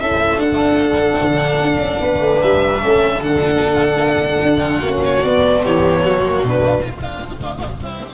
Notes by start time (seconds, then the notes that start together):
0.00 C#4 E4 A4 E5
0.37 D4 F#5
1.21 D3
1.61 D4
1.78 C#4
2.00 B3 B4
2.20 A3
2.42 G3 E5
2.80 A3 C#4 A4
3.21 D3 D4 F#5
4.42 D4
4.79 A#3 C#4 F#4
5.04 C#5
5.23 B3 D5
5.63 E3 G4 C#5
6.03 F#3 F#4
6.24 A#3
6.43 B2 D4 B4